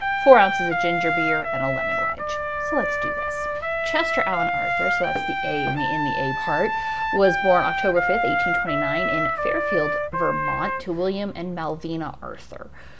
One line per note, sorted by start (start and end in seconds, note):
0.00 0.71 G5
0.71 1.43 F5
1.43 2.16 E5
2.18 3.61 D5
3.61 4.32 E5
4.32 5.03 F5
5.03 5.75 G5
5.76 7.20 A5
7.22 7.95 G5
7.95 8.66 F5
8.66 9.36 E5
9.36 10.09 D5
10.12 10.85 C5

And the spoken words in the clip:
four ounces of ginger beer, and a lemon wedge. So let's do this. Chester Alan Arthur, so that's the A in the in the A part, was born October 5th, 1829 in Fairfield, Vermont to William and Malvina Arthur.